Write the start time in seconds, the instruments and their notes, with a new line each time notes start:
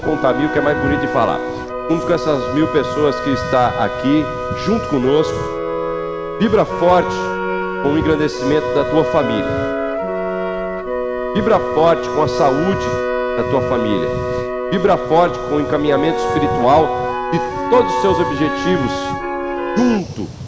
0.00 bassoon B2, clarinet D#4, oboe F#4, flute B4
1.66 clarinet F#4, oboe B4, flute D#5
4.98 bassoon E3, clarinet G#4, flute C#5
6.67 bassoon F#3, clarinet F#4, oboe A#4
8.31 bassoon B3, oboe B4, flute D#5
9.14 bassoon C#4, clarinet G#4, flute E5
9.97 bassoon F#3, clarinet F#4, oboe A#4
10.82 bassoon B3, oboe B4, flute D#5
15.83 bassoon A#3, oboe C#5, flute F#5
16.66 bassoon B3, oboe B4
17.09 flute G#5
17.49 bassoon C#4, oboe C#5, flute A5
17.89 bassoon B3
18.34 bassoon C#4, flute G#5
19.17 bassoon C#3, clarinet F4
19.56 oboe B4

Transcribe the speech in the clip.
contar mil, que é mais bonito de falar. Junto com essas mil pessoas que está aqui, junto conosco, vibra forte com o engrandecimento da tua família. Vibra forte com a saúde da tua família. Vibra forte com o encaminhamento espiritual de todos os seus objetivos, junto